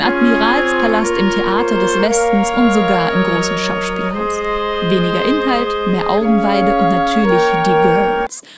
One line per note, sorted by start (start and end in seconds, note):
0.00 0.52 C#4
0.00 2.05 F4
0.00 1.02 G#4
0.00 2.07 C#5
0.52 1.02 C4
1.02 2.58 A#3
1.02 1.54 A#4
1.57 2.08 C5
2.05 4.12 A#4
2.05 4.13 C#5
2.05 3.10 F5
2.58 3.10 G#3
3.10 4.16 F#3
3.10 6.20 D#5
4.13 6.19 G#3
4.13 7.23 G#4
4.13 6.20 C5
6.19 7.22 C#4
6.19 8.27 C#5
6.19 7.25 F5
7.22 8.26 A#3
7.22 8.27 A#4
7.22 8.27 G5